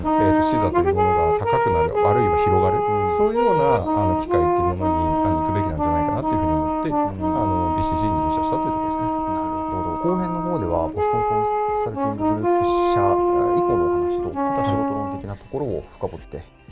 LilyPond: \new Staff \with { instrumentName = "saxophone" } { \time 4/4 \tempo 4 = 126 dis'4. f'16 g'16 gis'4 ais'4 | gis'2. ais'4 | dis'4 f'4 dis'2 | d'4 dis'4. d'8 dis'4~ |
dis'1~ | dis'2. gis'4~ | gis'4 cis'8 dis'8 f'2~ | f'2 cis'2 | }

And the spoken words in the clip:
えー、と視座というものが高くなるあるいは広がる、そういうようなあの機会っていうものにあの行くべきなんじゃないかなっていうふうに思って、あの BCG に入社したというところですね。なるほど後編の方ではボストンコンサルティンググループ社以降のお話とあとは仕事論的なところを深掘って